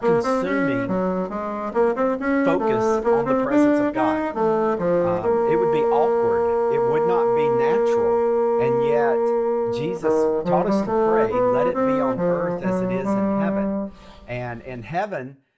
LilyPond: \new Staff \with { instrumentName = "bassoon" } { \time 4/4 \tempo 4 = 138 ais8 c'8 cis'4 fis4 gis4 | ais8 c'8 cis'4 a4 ais8 c'8 | d'4 dis'4 a4 f4 | ais1~ |
ais1~ | ais2. dis4 | f8 g8 a4 b4 c'4 | f4 fis4 g2 | }